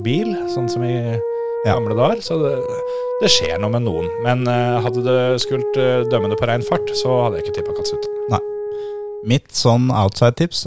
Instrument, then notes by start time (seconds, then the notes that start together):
horn
0.00 F4
1.04 A#4
2.25 B4
3.81 A#4
4.34 F#4
5.39 G#4
5.92 A4
6.46 G#4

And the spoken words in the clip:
bil, sånn som i Ja. gamle dager. Så det, det skjer noe med noen. Men eh, hadde det skult eh, dømme det på rein fart, så hadde jeg ikke tippa Katsuta. Mitt sånn outside-tips